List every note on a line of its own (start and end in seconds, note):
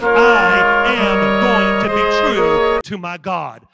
0.00 0.47 A#3
0.00 0.95 F4
0.00 1.87 A#4
0.00 0.95 C#5
0.47 0.94 G#3
0.95 1.88 G3
0.95 1.87 C#5
0.95 2.81 D#5
1.87 2.34 G#3
1.87 2.81 G#4
1.87 2.34 C5
2.34 2.81 A#3
2.34 2.81 C#5